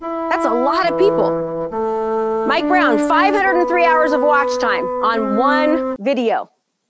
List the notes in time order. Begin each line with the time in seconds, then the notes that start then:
0.00 E4
0.83 E3
1.70 A3
2.56 D4
3.43 B3
5.12 C4